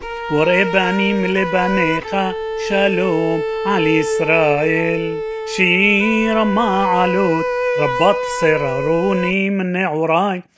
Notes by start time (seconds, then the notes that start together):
0.01 A#4
1.34 B4
2.03 A4
5.99 B4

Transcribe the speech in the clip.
וראה בנים לבניך, שלום על ישראל. שיר המעלות, רבת שררוני מנעורי,